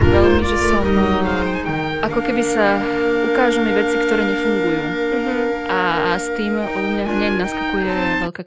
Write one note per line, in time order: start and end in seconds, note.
0.00 0.61 A#3
0.00 0.17 D4
0.00 0.42 F4
0.00 0.21 A#4
0.22 0.42 D#4
0.22 0.41 C5
0.41 0.81 F4
0.41 1.23 A#4
0.41 0.82 D5
0.61 0.82 A3
0.81 1.25 G3
0.81 2.06 D#4
0.81 1.24 D#5
1.23 1.67 G#3
1.23 1.65 C5
1.23 1.45 F5
1.45 1.54 G5
1.54 1.64 G#5
1.64 2.08 D#3
1.64 7.85 A#4
1.64 2.05 G5
2.07 6.64 A#3
2.07 6.62 D4
2.07 6.61 F5
6.61 7.03 D#4
6.61 7.05 D#4
6.61 7.02 G5
7.04 7.42 D4
7.04 7.46 F4
7.04 7.43 G#5
7.42 7.83 D#4
7.42 8.27 D#4
7.42 7.84 G5
7.85 8.27 C4
7.85 8.27 C5
7.85 8.27 A5